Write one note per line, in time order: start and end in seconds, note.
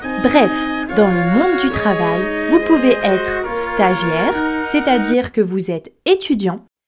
0.00 0.88 C4
0.00 0.87 D#4
0.00 0.86 D#5
0.00 0.88 G#5
0.87 1.71 C#4
0.87 1.26 F4
0.87 2.58 C#5
0.87 1.72 F5
1.26 1.69 F#4
1.71 3.42 G#3
1.71 2.15 G#4
1.71 3.43 D#5
2.16 2.59 D#4
2.60 3.03 G#4
2.60 3.42 C5
3.04 3.45 F#4
3.42 4.30 A#3
3.42 4.31 F4
3.42 5.13 A#4
3.42 4.29 C#5
4.30 5.14 D#4
4.30 5.14 F#5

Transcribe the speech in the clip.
Bref, dans le monde du travail, vous pouvez être stagiaire, c'est-à-dire que vous êtes étudiant